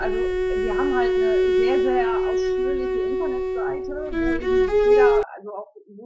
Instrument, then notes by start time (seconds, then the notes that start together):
viola
0.00 F#4
4.11 E4
4.41 F#4
4.67 G#4